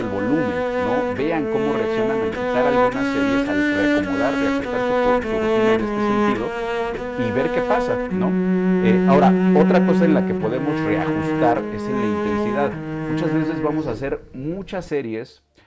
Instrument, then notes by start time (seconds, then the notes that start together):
cello
0.00 B3
1.16 A3
2.35 B3
2.92 C#4
3.46 D4
4.04 C#4
4.64 B3
5.22 A3
5.80 G#3
6.36 A#3
6.97 B3
8.09 F#3
10.40 D#3
11.56 G#3
12.72 D#3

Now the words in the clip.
el volumen, ¿no? Vean cómo reaccionan al quitar algunas series, al reacomodar, reajustar su, rutina en este sentido y ver qué pasa, ¿no? Eh, ahora, otra cosa en la que podemos reajustar es en la intensidad. Muchas veces vamos a hacer muchas series